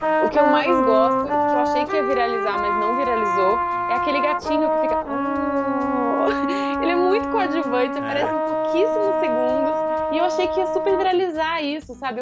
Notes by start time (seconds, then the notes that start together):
0.01 D#4
0.34 D4
0.64 C4
1.27 D4
1.88 G4
2.52 F4
4.44 D#4
5.05 C#4
8.22 D#4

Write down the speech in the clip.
O que eu mais gosto, que eu achei que ia viralizar, mas não viralizou, é aquele gatinho que fica. Oh! Ele é muito coadjuvante, É. aparece em pouquíssimos segundos. E eu achei que ia super viralizar isso, sabe?